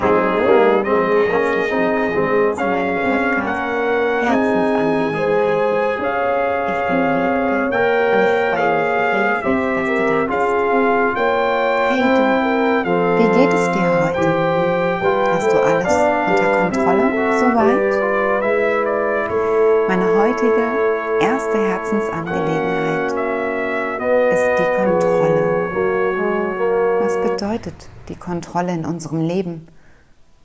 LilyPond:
<<
  \new Staff \with { instrumentName = "trumpet" } { \time 4/4 \tempo 4 = 70 gis'4 dis''2 f''4 | fis''4 gis''2 f''4~ | f''4 g''4 f''4 e''4 | f''4 g''2 f''4~ |
f''8 g''2 f''4 e''8~ | e''8 d''4 e''8 d''8 cis''4.~ | cis''2 fis''4 e''4 | dis''4 cis''2. | }
  \new Staff \with { instrumentName = "horn" } { \time 4/4 dis'4 gis'2. | ais'4 gis'4 c''4 cis''4~ | cis''2. c''8 ais'8 | gis'4 cis''4 c''8 ais'8 a'4 |
c''4. b'8 c''8 d''8 b'8 g'8 | a'8 b'2 a'4.~ | a'2 fis'2~ | fis'4 gis'4 fis'2 | }
  \new Staff \with { instrumentName = "trombone" } { \time 4/4 c'8 ais8 c'8 cis'8 dis'8 c'8 cis'4~ | cis'4 dis'4 gis'2~ | gis'4 ais'4 gis'4 g'4 | f'2 e'4 c'4~ |
c'8 g'4 f'8 e'8 d'4 e'8 | fis'8 g'8 f'8 e'2~ e'8~ | e'2 cis'2 | b2 ais8 gis8 ais4 | }
  \new Staff \with { instrumentName = "tuba" } { \time 4/4 gis8 g8 gis8 ais8 c'8 gis8 cis'8 c'8 | ais4 c'4 gis4 cis'4 | c'4 ais2 c'4 | cis'8 c'8 ais4 c'4 f4~ |
f8 e8 f8 g8 a8 b8 g8 c'8~ | c'8 g4 gis4 a4.~ | a2 ais2 | b4 f4 fis2 | }
>>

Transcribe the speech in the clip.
Hallo und herzlich willkommen zu meinem Podcast Herzensangelegenheiten. Ich bin Wiebke und ich freue mich riesig, dass du da bist. Hey du, wie geht es dir heute? Hast du alles unter Kontrolle soweit? Meine heutige erste Herzensangelegenheit ist die Kontrolle. Was bedeutet die Kontrolle in unserem Leben?